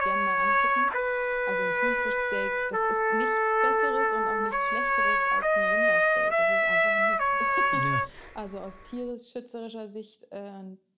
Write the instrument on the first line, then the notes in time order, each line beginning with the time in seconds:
trumpet
0.00 C#5
0.94 B4
2.72 A4
4.51 C#5
5.42 D#5
6.31 E5
7.19 C#5